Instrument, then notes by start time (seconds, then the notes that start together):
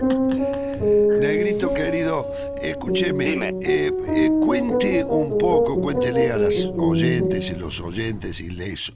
tuba
0.00 C4
0.38 C#4
0.79 G#3
1.61 C#4
2.86 F#3
3.65 F#4
4.07 D#4
4.46 C#4
4.70 B3
4.90 C#4
5.08 A#3
5.29 G#3
5.50 A#3
5.74 F#3
5.94 B3
6.13 A#3
6.33 G#3
6.55 F#3
6.76 E3
7.17 F#3